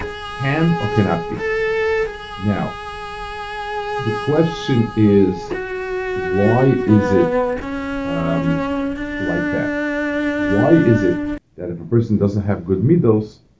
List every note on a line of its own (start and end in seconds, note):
0.00 1.37 G#4
1.38 2.06 A4
2.06 5.50 G#4
5.53 6.88 F#4
6.88 7.57 B3
7.61 8.96 C#4
8.96 11.37 D4